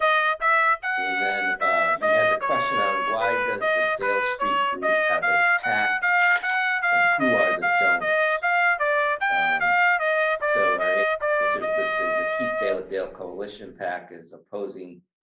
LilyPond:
\new Staff \with { instrumentName = "trumpet" } { \time 4/4 \tempo 4 = 150 dis''4 e''4 fis''2 | e''4 dis''4 cis''2 | b'4 dis''4 b'4 cis''4 | dis''4 f''4 fis''4 f''4 |
fis''4 f''4 dis''4 f''4 | dis''4 f''4 d''4 g''4 | f''4 dis''4 d''4 dis''4 | d''4 dis''2. | }